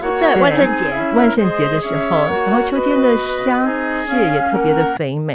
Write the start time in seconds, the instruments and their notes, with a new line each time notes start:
0.00 bassoon A#3, clarinet F#4, oboe C#5, flute F#5
0.46 bassoon C4, clarinet D#4, oboe G#4, flute G#5
0.90 bassoon C#4, clarinet E4, flute E5
1.14 oboe A#4
1.35 bassoon G#3, clarinet G#4, oboe C5, flute D#5
1.81 bassoon C#4, oboe C#5, flute E5
2.26 bassoon A#3, clarinet F#4, flute F#5
2.73 bassoon B3, oboe B4, flute D#5
3.62 bassoon C4, clarinet D#4, oboe G#4
4.05 bassoon C#4, clarinet C#4, flute F5
4.51 bassoon A#3, oboe A#4, flute F#5